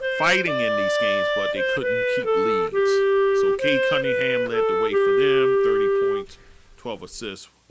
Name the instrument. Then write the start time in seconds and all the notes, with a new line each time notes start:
clarinet
0.00 C5
0.46 D5
1.56 C5
1.82 B4
2.24 A4
2.72 G4
3.58 C5
4.03 B4
4.51 A4
4.91 G4